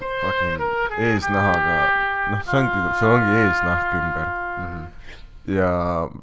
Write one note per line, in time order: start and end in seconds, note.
0.00 0.59 C5
0.59 0.89 A#4
0.89 1.20 G#4
1.21 2.43 G4
2.46 4.91 F4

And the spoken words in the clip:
fucking eesnahaga noh see ongi sul ongi eesnahk ümber. Mm -hmm. ja